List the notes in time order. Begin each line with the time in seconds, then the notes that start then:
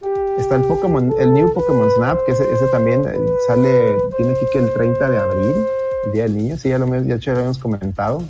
0.01 G4
1.07 A4
1.55 B4
2.04 C5
3.12 B4
4.11 C5